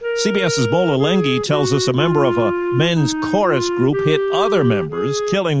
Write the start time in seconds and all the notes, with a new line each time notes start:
0.00 A#4
0.97 G#4
1.47 F#4
1.94 F4
2.91 D#4
3.41 F4
3.90 G4
4.88 G#4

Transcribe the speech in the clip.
CBS's Bola Lenghi tells us a member of a men's chorus group hit other members, killing